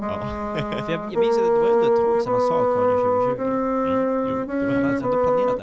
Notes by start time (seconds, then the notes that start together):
0.00 G#3
1.14 A#3
2.24 B3
3.36 C4
4.46 C#4
5.01 B3